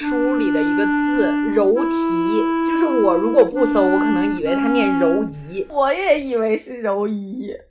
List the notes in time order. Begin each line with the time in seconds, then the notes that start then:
0.00 D4
1.73 E4
3.51 D4
4.41 C#4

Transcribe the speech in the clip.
书里的一个字“柔荑”，就是我如果不搜，我可能以为它念“柔荑”，我也以为是“柔仪”。